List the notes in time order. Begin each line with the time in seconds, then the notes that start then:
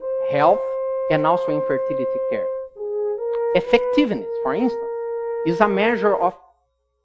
0.00 C5
2.75 G#4
3.18 A#4
3.63 B4
4.10 A#4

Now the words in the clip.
health and also infertility care. Effectiveness, for instance, is a measure of